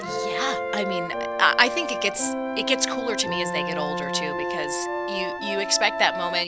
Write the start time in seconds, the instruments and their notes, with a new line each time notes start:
0.00 tuba A3, trombone F4, horn C5, trumpet F5
1.09 tuba A#3, horn D5, trumpet G5
2.17 tuba C4, trombone E4, horn C5
3.22 tuba F3, trumpet A5
3.29 trombone F4
4.33 tuba F4
4.85 horn D5
5.39 tuba C#4, trombone E4, horn E5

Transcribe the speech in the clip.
Yeah, I mean, I I think it gets it gets cooler to me as they get older too, because you you expect that moment.